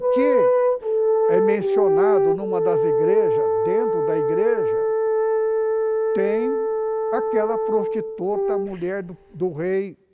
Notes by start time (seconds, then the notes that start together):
0.00 B4
0.81 A4
1.59 G4
2.39 A4
8.30 G4